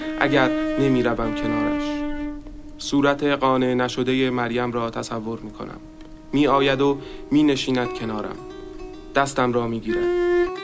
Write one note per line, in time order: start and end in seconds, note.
0.00 1.19 D#4
1.23 2.39 D4
2.39 9.88 D#4
9.88 10.48 F4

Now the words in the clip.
اگر نمی روم کنارش. صورت قانع نشده مریم را تصور می کنم می آید و می نشیند کنارم. دستم را می گیرد